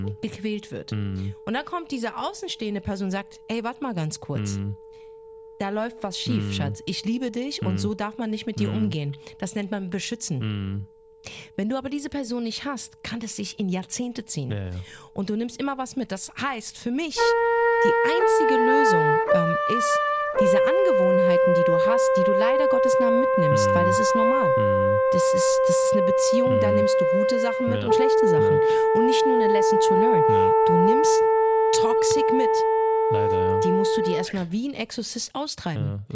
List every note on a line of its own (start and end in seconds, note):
0.02 17.16 A4
17.16 18.19 A#4
18.19 19.26 A4
19.28 20.35 D5
20.35 27.85 C5
27.87 34.30 A4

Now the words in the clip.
gequält wird. Und dann kommt diese außenstehende Person und sagt, ey, warte mal ganz kurz. Da läuft was schief, Schatz. Ich liebe dich und so darf man nicht mit dir umgehen. Das nennt man beschützen. Mhm. Wenn du aber diese Person nicht hast, kann das sich in Jahrzehnte ziehen. Ja, ja. Und du nimmst immer was mit. Das heißt, für mich, die einzige Lösung ähm, ist, diese Angewohnheiten, die du hast, die du leider Gottes Namen mitnimmst, weil das ist normal. Das ist, das ist eine Beziehung, da nimmst du gute Sachen mit Ja. und schlechte Sachen. Und nicht nur eine Lesson to learn. Du nimmst Toxic mit. Leider, ja. Die musst du dir erstmal wie ein Exorzist austreiben.